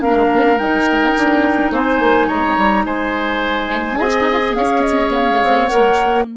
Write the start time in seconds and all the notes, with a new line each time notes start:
0.00 A#3 D4 A#4 F5
0.58 D#4 G5
1.17 D4
1.71 C4 C5 G#5
1.99 A#3
2.27 G#3 C#5 A#5
2.57 G3
2.84 G#3 C5 G#5
3.96 C4 G#4 D#5
4.54 C#4 C#5 F5
4.81 D#5
5.12 F5
5.43 C4
5.67 A#3 A#4 F#5